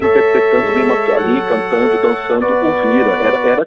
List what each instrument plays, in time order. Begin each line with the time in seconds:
0.00 tuba A3, trombone A4, horn C#5, trumpet E5
0.61 tuba G#3
1.17 tuba F#3, trumpet F#5
1.79 tuba A3
2.39 tuba B3, trombone F#4, horn B4, trumpet D5